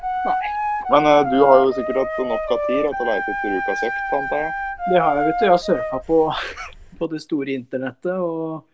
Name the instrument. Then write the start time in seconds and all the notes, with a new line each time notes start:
flute
0.00 F#5
0.41 G#5
0.83 F#5
1.24 F5
1.67 D#5
2.47 D5
2.91 G5
4.77 F5
5.61 D#5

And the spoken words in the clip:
Nei. Men uh, du har jo sikkert hatt nok av tid til å leite etter ukas økt, antar jeg? Det har jeg, vet du. Jeg har surfa på, på det store internettet og